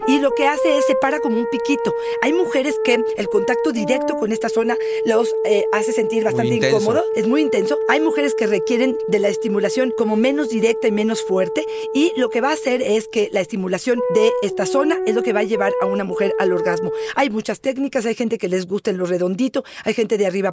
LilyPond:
\new Staff \with { instrumentName = "horn" } { \time 4/4 \tempo 4 = 112 a'8 ais'8 c''4 ais'2~ | ais'4 a'4 ais'4 d'4 | a'1~ | a'1~ |
a'1~ | a'1~ | a'2 b'4 fis'4~ | fis'4 b'4 a'2 | }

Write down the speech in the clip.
Y lo que hace es se para como un piquito. Hay mujeres que el contacto directo con esta zona los eh, hace sentir bastante incómodo. Es muy intenso. Hay mujeres que requieren de la estimulación como menos directa y menos fuerte. Y lo que va a hacer es que la estimulación de esta zona es lo que va a llevar a una mujer al orgasmo. Hay muchas técnicas, hay gente que les gusta en lo redondito, hay gente de arriba